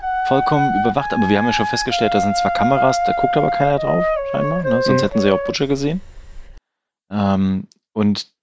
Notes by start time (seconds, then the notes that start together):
0.00 F#5
0.97 G#5
1.89 F5
3.74 D#5
4.16 C#5
4.63 C5
5.10 C#5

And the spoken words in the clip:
Vollkommen überwacht, aber wir haben ja schon festgestellt, da sind zwar Kameras, da guckt aber keiner drauf, scheinbar, ne? Sonst mhm. hätten sie ja auch Butcher gesehen. Ähm, und